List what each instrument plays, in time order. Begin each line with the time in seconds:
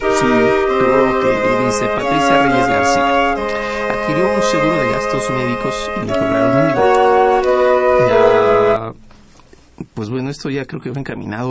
0.00 bassoon D#4, clarinet G4, violin A#4, flute D#5
0.67 bassoon C4, violin C5
1.33 bassoon G#3, clarinet G#4
1.99 bassoon C#4, violin C#5, flute F5
2.50 violin C5
2.68 bassoon C#3, violin C#5
3.35 bassoon G#3, violin C5, flute D#5
6.07 bassoon C#4, violin C#5, flute E5
6.74 bassoon A#3, clarinet F#4, flute F#5
7.42 bassoon B3, violin B4, flute D#5
8.08 bassoon A#3, clarinet G#4, flute E5
8.44 bassoon G#3